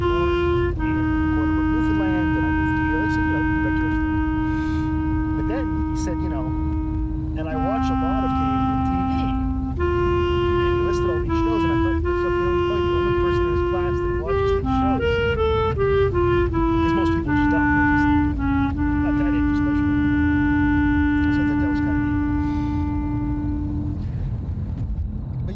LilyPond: \new Staff \with { instrumentName = "clarinet" } { \time 4/4 \tempo 4 = 80 f'4 dis'2.~ | dis'1~ | dis'2 c'2~ | c'4 f'2 e'4 |
f'2. g'8 c'8 | ais'8 a'8 g'8 f'8 e'4 d'4~ | d'8 cis'8 d'2.~ | d'1 | }